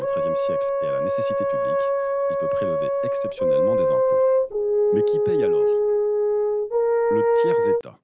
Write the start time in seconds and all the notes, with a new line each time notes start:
0.00 C#5
3.37 C5
4.50 G#4
6.70 A#4